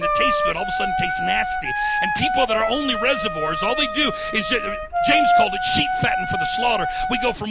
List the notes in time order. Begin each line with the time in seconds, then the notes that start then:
0.00 D5
0.56 F#5
1.63 G#5
2.19 F#5
2.47 E5
2.70 D#5
4.91 F5
5.45 F#5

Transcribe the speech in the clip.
that tastes good all of a sudden tastes nasty. And people that are only reservoirs, all they do is just, James called it sheep fatting for the slaughter. We go from